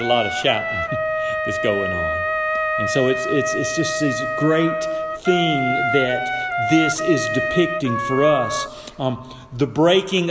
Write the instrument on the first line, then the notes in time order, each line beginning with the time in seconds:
trumpet
0.00 F#5
0.46 E5
0.87 D#5
5.24 F5
6.08 F#5
6.51 F5
6.97 D#5
7.84 C#5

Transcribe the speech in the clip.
a lot of shouting that's going on. And so it's, it's, it's just these great thing that this is depicting for us. Um, the breaking